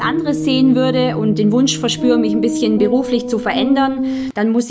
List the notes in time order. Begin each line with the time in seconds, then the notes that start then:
0.00 D#3
1.97 D#4
2.77 B3
3.52 C4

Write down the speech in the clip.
anderes sehen würde und den Wunsch verspüre, mich ein bisschen beruflich zu verändern, dann muss